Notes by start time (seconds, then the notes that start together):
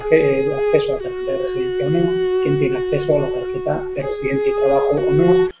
0.00 G#4
1.00 F#4
4.00 G#4
4.97 F#4